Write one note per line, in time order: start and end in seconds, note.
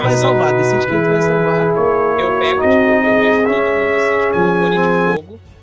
0.00 0.88 B2
0.00 0.88 D#4
0.00 0.88 F#4
0.00 1.71 B4
0.88 1.74 E3
0.88 2.56 E4
0.88 2.17 G#4
1.75 2.62 A#3
1.75 2.61 C#5
2.17 3.02 F#4
2.56 3.42 D#4
2.56 3.45 D#5
2.64 3.47 C4
3.02 5.17 G#4
3.45 4.33 C#4
3.45 4.74 C#4
3.45 4.31 E5
4.32 5.17 F3
4.32 5.17 G#5
4.74 5.17 C4